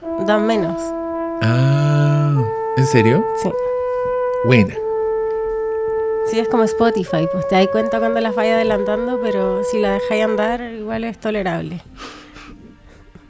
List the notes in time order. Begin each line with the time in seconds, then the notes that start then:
0.02 E4
2.34 A4
3.50 B4
4.72 A4
7.06 C#5
8.24 B4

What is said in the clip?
dan menos. Ah, ¿en serio? Sí. Buena. Sí, es como Spotify, pues te das cuenta cuando la vaya adelantando, pero si la dejáis andar, igual es tolerable.